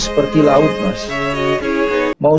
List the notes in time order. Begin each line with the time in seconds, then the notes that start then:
0.00 G#3 G#4 C5 D#5
1.08 C#3 C#5 E5
1.33 F#4 D#5
1.60 C#4 E4 G#4 C#5
1.88 B3 D#4